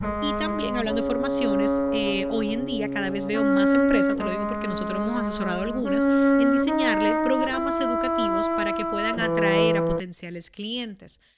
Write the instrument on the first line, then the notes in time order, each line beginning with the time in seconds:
bassoon
0.01 G#3
0.84 C#3
3.32 C#4
4.19 G#3
5.82 C#4
6.66 D#4
7.52 E4
9.17 E3